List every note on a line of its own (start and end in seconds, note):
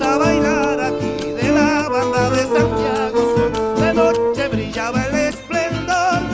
0.00 1.44 D3
1.44 1.85 D4
1.85 2.27 B3
2.27 2.48 C4
2.48 2.69 A#3
2.69 3.10 A3
3.11 3.50 A#3
3.50 3.92 A3
3.94 4.35 A#3